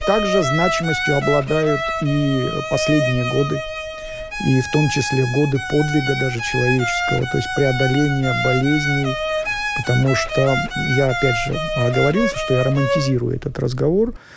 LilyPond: \new Staff \with { instrumentName = "violin" } { \time 4/4 \tempo 4 = 146 dis''4 e''4 fis''4 e''8 dis''8 | e''4 dis''2.~ | dis''2~ dis''8 gis''4.~ | gis''4. fis''2 gis''8~ |
gis''8 f''4 fis''2~ fis''8 | f''4 fis''4 dis''4 gis''4 | fis''8 e''8 dis''8 f''8 fis''4 f''4 | dis''4 f''8 cis''8 dis''4 cis''4 | }